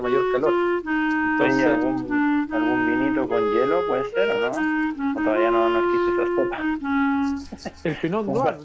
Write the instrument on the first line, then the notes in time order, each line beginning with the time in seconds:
clarinet
0.00 F#4
0.42 F4
0.82 D#4
2.05 D4
2.47 D#4
3.28 G#4
4.12 A#4
4.52 D#4
4.94 C#4
5.14 D#4
5.33 F4
6.56 D#4
6.80 C#4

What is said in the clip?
mayor calor. Entonces, ¿algún, ¿algún vinito con hielo puede ser o no? ¿O todavía no, no existe esa sopa? El Pinot Noir